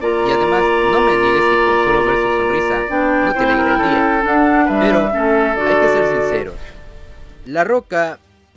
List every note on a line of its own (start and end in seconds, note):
0.00 2.89 A#3
0.00 2.88 F4
0.00 3.33 D5
0.00 2.90 A#5
2.88 3.33 B3
2.88 3.33 D4
2.88 4.23 G5
3.34 3.78 C4
3.34 4.21 E4
3.34 3.56 C5
3.57 3.77 A#4
3.77 4.22 C#4
3.77 4.65 A4
4.21 5.10 D4
4.21 4.69 D4
4.21 4.68 F#5
4.65 5.13 G3
4.65 5.09 B4
4.65 5.55 E5
5.10 5.55 A3
5.10 5.55 C#4
5.10 6.47 A4
5.55 6.44 D3
5.55 6.45 F#4
5.55 6.44 D5